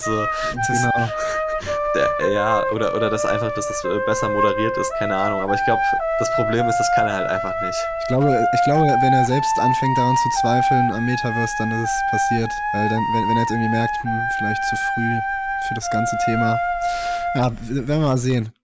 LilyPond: \new Staff \with { instrumentName = "flute" } { \time 4/4 \tempo 4 = 110 dis''4 g''4 dis''4 d''4 | c''4 d''2 c''4~ | c''4 e''4 g''4 e''4 | f''4 e''2 f''4 |
g''4 a''4 ais''4 g''4 | gis''4.~ gis''16 g''4 gis''4 ais''16~ | ais''8. gis''4 g''2~ g''16~ | g''4 f''2. | }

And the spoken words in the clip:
so. Das, genau. Der, ja, oder, oder dass einfach, dass das besser moderiert ist, keine Ahnung. Aber ich glaube, das Problem ist, das kann er halt einfach nicht. Ich glaube, ich glaube, wenn er selbst anfängt daran zu zweifeln am Metaverse, dann ist es passiert. Weil dann, wenn, wenn er jetzt irgendwie merkt, hm, vielleicht zu früh für das ganze Thema. Ja, werden wir mal sehen.